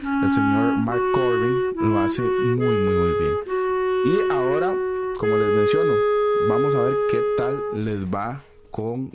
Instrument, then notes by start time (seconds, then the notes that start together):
clarinet
0.00 C#4
0.87 F#4
1.73 E4
2.14 F#4
2.56 G#4
3.46 F#4
5.19 G#4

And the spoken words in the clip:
el señor Mark Corbin lo hace muy, muy, muy bien. Y ahora, como les menciono, vamos a ver qué tal les va con